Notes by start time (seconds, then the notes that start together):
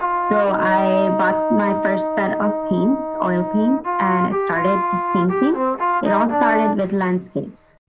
0.00 F4
0.46 D#4
3.84 F4
4.31 G4
4.55 F4
5.29 G4
5.54 C4
5.79 F4
6.04 D#4
6.29 D4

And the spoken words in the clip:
So I bought my first set of paints, oil paints, and I started painting. It all started with landscapes